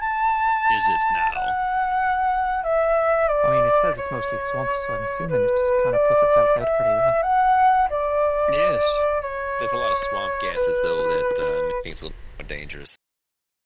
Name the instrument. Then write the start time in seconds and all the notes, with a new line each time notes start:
flute
0.00 A5
1.32 F#5
2.63 E5
3.28 D5
3.97 C#5
5.29 B4
5.92 D5
6.59 E5
7.22 F#5
7.89 D5
9.21 C#5
10.54 B4